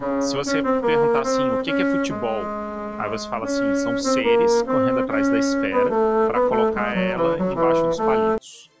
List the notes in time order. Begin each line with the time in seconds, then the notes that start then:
0.00 C#3
0.45 C#4
0.63 C4
0.81 A#3
1.23 C4
1.66 C#4
2.09 G#3
3.41 C#4
4.03 C4
4.23 A#3
4.66 C4
5.07 C#4
5.71 B3
5.89 A3
6.33 B3
6.50 A3
6.75 G#3
6.94 F#3
7.15 E3
7.38 F#3
7.54 E3
7.97 A3